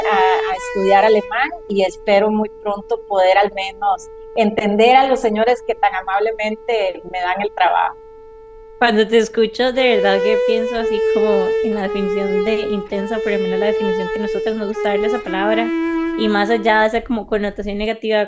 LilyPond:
\new Staff \with { instrumentName = "violin" } { \time 4/4 \tempo 4 = 114 a'4 b'4. a'4.~ | a'1~ | a'1~ | a'1~ |
a'2~ a'8 b'4.~ | b'8 a'2 gis'4.~ | gis'8 a'2.~ a'8 | gis'4 e'2. | }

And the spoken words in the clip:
a, a, estudiar alemán y espero muy pronto poder al menos entender a los señores que tan amablemente me dan el trabajo. Cuando te escucho, de verdad que pienso así como en la definición de intensa, por lo menos la definición que nosotros nos gusta darle esa palabra, y más allá de esa como connotación negativa